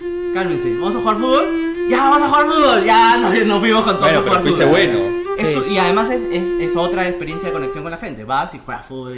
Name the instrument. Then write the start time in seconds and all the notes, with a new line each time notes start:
viola
0.00 F4
1.17 E4
1.74 F4
2.02 E4
2.35 F4
3.79 G4
4.38 F4
5.25 G4
5.41 G#4
5.53 G4
6.11 F4
7.29 G4